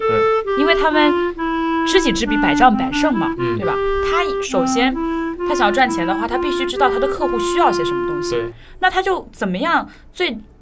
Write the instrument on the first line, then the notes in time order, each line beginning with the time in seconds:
clarinet
0.00 A4
0.44 G4
0.89 F4
1.35 E4
2.23 D4
2.69 C4
2.90 D4
3.12 E4
3.35 F4
3.59 G4
4.48 C4
4.91 E4
5.36 F4
5.84 E4
6.28 F4
6.72 G4
7.17 F4